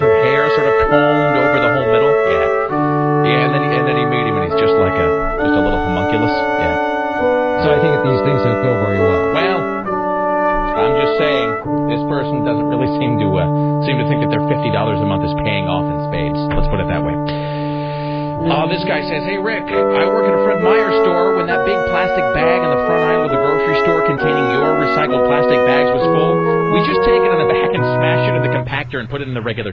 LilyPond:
<<
  \new Staff \with { instrumentName = "trumpet" } { \time 4/4 \tempo 4 = 67 e''4 f''4 e''4 d''4~ | d''4 e''4 fis''2~ | fis''4 e''2 d''4 | e''4 fis''2.~ |
fis''1~ | fis''2 e''2 | fis''4 dis''4 e''4 fis''8 e''8 | dis''4 cis''2 b'4 | }
  \new Staff \with { instrumentName = "horn" } { \time 4/4 cis''4 d''4 cis''4 a'4~ | a'1 | b'2 a'2~ | a'1~ |
a'1~ | a'2 b'4 a'4 | cis''4 b'8 a'8 gis'4 fis'4~ | fis'4 gis'4 fis'2 | }
  \new Staff \with { instrumentName = "trombone" } { \time 4/4 a'2~ a'8 g'8 fis'4~ | fis'4 cis'4 d'2~ | d'2 cis'4 d'4~ | d'8 cis'8 d'2.~ |
d'1~ | d'2. cis'4 | fis'2 e'4 cis'4 | b4. ais16 gis16 ais4 dis'4 | }
  \new Staff \with { instrumentName = "tuba" } { \time 4/4 a4 d'4 a4 d4~ | d4 a4 d'4 cis'4 | b8 a8 g4 a8 g8 fis4 | a4 d2.~ |
d1~ | d8 e8 fis4 g4 a4 | ais4 b4 cis'4 ais4 | b4 e4 fis4 b,4 | }
>>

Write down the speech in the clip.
of hair sort of combed over the whole middle. Yeah. Yeah, and then he, and then he meet him and he's just like a just a little homunculus. Yeah. So I think that these things don't go very well. Well, I'm just saying this person doesn't really seem to uh, seem to think that their fifty dollars a month is paying off in spades. Let's put it that way. Uh, this guy says, "Hey Rick, I work at a Fred Meyer store. When that big plastic bag in the front aisle of the grocery store containing your recycled plastic bags was full, we just take it in the back and smash it in the compactor and put it in the regular